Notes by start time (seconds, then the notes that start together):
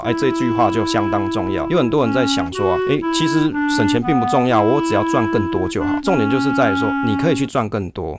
0.02 E4
1.99 C#4
2.52 F#4
2.98 E4
3.50 D4
4.00 B3
4.48 E4
5.76 D4
6.02 C#4